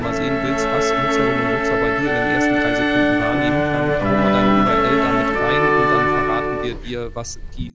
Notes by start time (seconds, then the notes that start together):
0.00 A3 C#4 A4 E5
2.00 D4 F#5
3.36 D3
3.98 G3 B4 E5
4.66 A3 C#4 A4
5.34 D3 F#4 D5